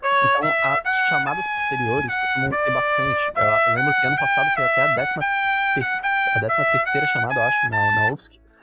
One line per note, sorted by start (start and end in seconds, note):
0.02 0.42 C#5
0.42 0.83 E5
0.84 1.25 F#5
1.25 2.08 G#5
2.08 2.50 F#5
2.51 3.34 D5
3.35 3.76 E5
3.76 4.17 F#5
4.17 4.56 G5
4.56 4.97 E5
4.97 5.18 F#5
5.20 5.80 G5
5.80 6.01 F#5
6.02 6.44 G5
6.48 6.85 E5
6.85 7.27 F#5
7.29 7.70 G#5
7.71 8.13 A5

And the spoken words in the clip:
Então, as chamadas posteriores costumam ter bastante. Eu, lembro que ano passado foi até a décima, ter a décima terceira chamada, eu acho, na, na UFSC.